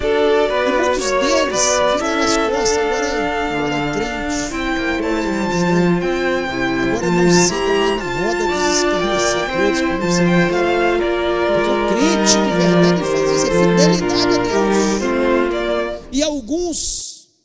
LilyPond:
<<
  \new Staff \with { instrumentName = "violin" } { \time 4/4 \tempo 4 = 120 d''2 cis''4 d''4 | e''4 f''2.~ | f''4 g''4 a''2 | g''2 a''4 ais''4 |
a''2 g''2 | a''8 g''8 f''4 d''2 | dis''4 d''4 c''2 | ais'2 c''4 d''4 | }
  \new Staff \with { instrumentName = "violin" } { \time 4/4 a'4 b'4 cis''4 b'4 | a'1~ | a'4 c''2.~ | c''1~ |
c''4 d''2 c''4~ | c''2 ais'2~ | ais'2. a'4 | f'4 g'4 f'2 | }
  \new Staff \with { instrumentName = "viola" } { \time 4/4 fis'1 | e'4 d'2.~ | d'4 e'2 f'4~ | f'4 e'4 f'4 g'4 |
f'2. e'4 | f'1 | dis'4 f'4 g'4 f'8 dis'8 | d'4 dis'4 c'4 ais4 | }
  \new Staff \with { instrumentName = "cello" } { \time 4/4 d'4 b4 ais4 b4 | cis'4 d'2 d4 | d'4 c'8 ais8 a8 g8 f4 | c'4 c4 f4 e'4 |
f'4 d'4 ais4 c'4 | f4 a4 ais4 gis4 | g4 f4 dis4 f4 | ais,4 g4 a4 ais4 | }
>>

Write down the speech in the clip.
E muitos deles viraram as costas. Agora é, agora é crente. Agora é evangélico. Agora não senta mais na roda dos escarnecedores como sentava. Porque o crente de verdade ele faz isso, é fidelidade a Deus. E alguns,